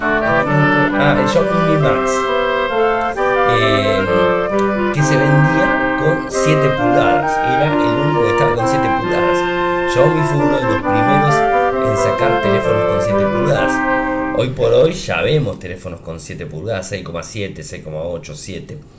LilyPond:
<<
  \new Staff \with { instrumentName = "flute" } { \time 4/4 \tempo 4 = 133 d''2 b'8 c''8 d''4 | e''2 f''4 g''8 f''8 | e''4 d''2 c''4~ | c''2 dis''4 f''4 |
g''4 ais''2 g''4 | a''1 | g''4 f''4 e''4 f''8 e''8 | d''2 c''2 | }
  \new Staff \with { instrumentName = "oboe" } { \time 4/4 fis'8 g'8 a'4 g'8 a'8 b'4 | c''2. d''4~ | d''8 c''4. b'4 g'4~ | g'2 c''4. ais'8~ |
ais'2 d''4 c''4~ | c''2. ais'8 c''8 | d''2 c''2~ | c''4 b'4 g'2 | }
  \new Staff \with { instrumentName = "clarinet" } { \time 4/4 a4 d'2 g'4~ | g'2 a'4 g'4~ | g'8 a'16 ais'16 a'4 g'8 f'8 dis'4~ | dis'2 g'4 f'4 |
dis'4 f'2 e'4 | f'2.~ f'8 e'8 | d'4 g'2 f'8 g'8 | a'4 g'8 f'8 dis'2 | }
  \new Staff \with { instrumentName = "bassoon" } { \time 4/4 d8 e8 fis4 g2 | c'4 b4 a4 b4 | c'4 f4 g4 c4~ | c2 c'4 d'4 |
dis'4 d'4 ais4 c'4 | f2 f'8 e'8 d'8 c'8 | b8 g8 a8 b8 c'8 b8 a8 g8 | f4 g4 c2 | }
>>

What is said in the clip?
Ay, no me puedo. Ah, el Xiaomi Mi Max. Em, que se vendía con 7 pulgadas. Era el único que estaba con 7 pulgadas. Xiaomi fue uno de los primeros en sacar teléfonos con 7 pulgadas. Hoy por hoy ya vemos teléfonos con 7 pulgadas, 6,7, 6,8, 7.